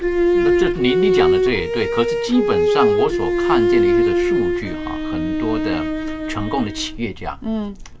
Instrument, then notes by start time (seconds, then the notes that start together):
viola
0.00 F4
0.75 F#4
1.53 A#4
2.33 G#4
3.09 F4
4.63 D#4